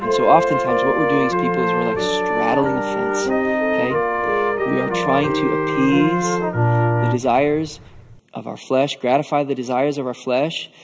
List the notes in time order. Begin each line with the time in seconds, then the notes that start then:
0.00 A3 F4 C5
0.67 A#3 D5
0.98 A#4
1.29 F3 A4 C5
1.94 F#3 D4 D5
2.59 G3 G4 A#4
3.24 C4 D#4 D#5
3.58 A4
3.90 A#3 F4 A#4 D5
4.25 G#3
4.57 G3 G4 D#5
4.89 F3 F4 D5
5.22 D#3 G4 C5
5.89 F3 F4
6.21 A4
6.40 D#4
6.52 A#2 D4 F4 A#4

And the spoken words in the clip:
And so oftentimes what we're doing as people is we're like straddling a fence, okay? We are trying to appease the desires of our flesh, gratify the desires of our flesh